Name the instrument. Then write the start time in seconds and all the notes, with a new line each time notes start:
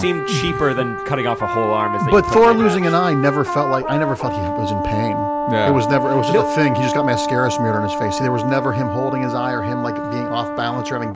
trombone
0.01 G4
1.40 F4
2.46 G4
2.59 G#4
2.80 G4
3.46 F4
3.83 D#4
4.22 D4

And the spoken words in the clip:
seemed cheaper than cutting off a whole arm. Is But you put an Thor losing patch. an eye never felt like I never felt he was in pain. Yeah. It was never. It was just a thing. He just got mascara smeared on his face. There was never him holding his eye or him like being off balance or having.